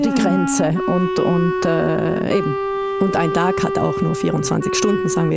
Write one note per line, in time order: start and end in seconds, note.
0.00 0.72 C#4
0.72 2.24 F#4
2.28 4.56 G4
4.57 5.33 F#4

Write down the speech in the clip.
die Grenze und, und äh, eben. Und ein Tag hat auch nur 24 Stunden, sagen wir